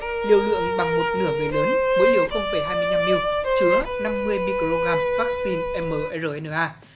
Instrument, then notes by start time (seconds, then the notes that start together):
violin
0.00 A#4
1.51 C5
2.30 D5
3.44 C5
3.84 B4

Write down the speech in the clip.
Liều lượng bằng một nửa người lớn, mỗi liều 0,25 ml, chứa 50 microgram vaccine mRNA.